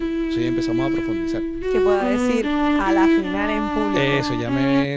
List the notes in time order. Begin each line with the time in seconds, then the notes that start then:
0.00 E4
1.61 F#4
2.00 B3
2.43 D4
2.86 E4
3.23 D4
4.47 C#4